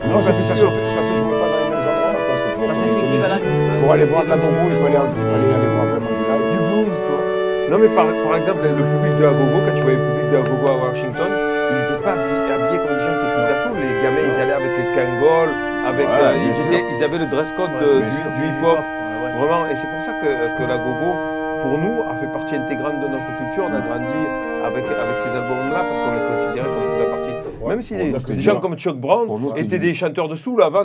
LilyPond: <<
  \new Staff \with { instrumentName = "clarinet" } { \time 4/4 \tempo 4 = 70 cis''4. d''8 e''8 d''8 cis''4 | b'2 a'4 cis''4 | d''4 cis''4 d''2~ | d''4 fis''4 e''4 f''4 |
g''4 a''2 ais''4 | g''1~ | g''1~ | g''4 f''2 dis''4 | }
  \new Staff \with { instrumentName = "violin" } { \time 4/4 a'2 b'4 a'4~ | a'4 gis'4 e'4 a'4~ | a'1~ | a'4 d''4 e''4 d''4 |
c''2 d''2 | ais'1~ | ais'1 | c''2 ais'8 gis'8 g'4 | }
  \new Staff \with { instrumentName = "horn" } { \time 4/4 e'1 | fis'4 e'8 d'8 cis'4 e'4 | fis'4 e'4 fis'2~ | fis'4 a'2. |
g'4 f'2. | dis'1~ | dis'1~ | dis'2 d'4 ais4 | }
  \new Staff \with { instrumentName = "double bass" } { \time 4/4 a,4 a4 gis4 a4 | d4 e4 a,4 a4 | fis4 a4 d2~ | d4 d'4 cis'4 d'4 |
e'4 f'4 d'4 ais4 | dis'1 | dis2. dis'8 d'8 | c'8 ais8 gis4 ais4 dis4 | }
>>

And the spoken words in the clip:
Non, c'est que ça se, ça se jouait pas dans les mêmes endroits. Je pense que pour, Parce comme, comme dit, du pour aller voir de la gogo, il fallait, il fallait aller voir vraiment du live. Du blues, tu vois. Non, mais par, par exemple, le public de la gogo, quand tu voyais le public de la gogo à Washington, il n'était pas habillé, habillé comme des gens qui écoutent Non. la soul. Les gamins, Non. ils allaient avec les Kangols, avec, Ouais, euh, ils, étaient, ils avaient le dress code Ouais, de- bien du, sûr. du Du hip-hop. Ouais, Vraiment, et c'est pour ça que, que la gogo, pour nous, a fait partie intégrante de notre culture. On a grandi avec, avec ces albums-là parce qu'on les considérait comme faisant partie. Même si les, des gens comme Chuck Brown nous, étaient des chanteurs de soul avant